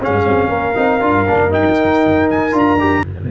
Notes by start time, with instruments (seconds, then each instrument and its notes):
0.00 tuba C#4, trombone C#4, horn G#4, trumpet F5
0.25 tuba C4
0.49 tuba A#3, horn A#4
0.74 tuba C4, trombone D#4
1.00 tuba D4, trombone F4
1.27 tuba A#3, trombone D4
1.50 trombone D#4, tuba D#4, trumpet G5
2.30 trumpet G#5
2.51 tuba D4, trombone F4
2.58 trumpet A#5
2.79 trombone G4